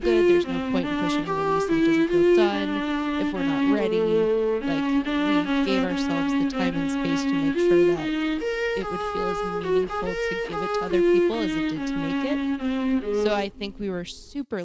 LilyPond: \new Staff \with { instrumentName = "viola" } { \time 4/4 \tempo 4 = 143 f'4 c'4 d'4 g'4 | e'4 f'4 d'2 | cis'4 a2 cis'4 | d'4 cis'8 c'8 cis'4. c'8 |
cis'2 f'4 dis'4 | ais'4 gis'2 fis'8 gis'8 | ais'4 gis'4 f'4 dis'4 | cis'2 c'4 gis4 | }